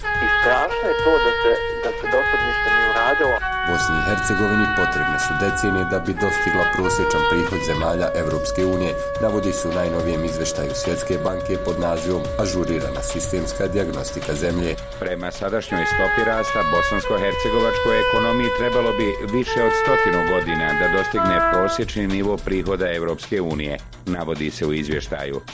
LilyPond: \new Staff \with { instrumentName = "oboe" } { \time 4/4 \tempo 4 = 88 gis'4 ais'2 gis'4~ | gis'4 fis'2.~ | fis'4 gis'4 ais'4 b'8 cis''8~ | cis''1~ |
cis''1~ | cis''2. gis'4 | cis''4 b'2.~ | b'8 a'4. gis'4 e'4 | }